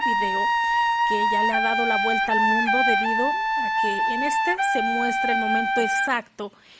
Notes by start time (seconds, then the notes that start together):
0.00 A#5
1.52 G5
2.30 A5
2.66 G5
3.03 A5
4.57 G5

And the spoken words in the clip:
video que ya le ha dado la vuelta al mundo debido a que en este se muestra el momento exacto